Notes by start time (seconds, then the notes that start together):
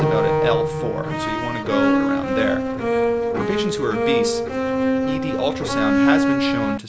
0.00 D#3
1.10 D#4
1.67 C#4
2.22 C4
2.79 A#3
3.37 G#3
3.93 A#3
4.48 C4
5.67 C#4